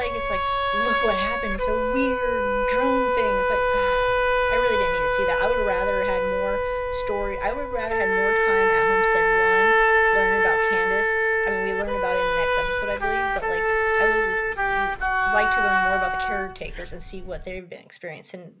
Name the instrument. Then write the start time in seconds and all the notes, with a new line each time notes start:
oboe
0.00 C#5
1.58 B4
7.89 A4
11.86 B4
13.00 G4
13.41 A4
14.56 G4
15.00 F#4